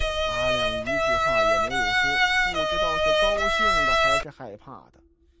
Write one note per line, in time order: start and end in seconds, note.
0.00 0.83 D#5
0.86 1.70 E5
1.70 2.54 F#5
2.54 3.37 D#5
3.37 4.22 E5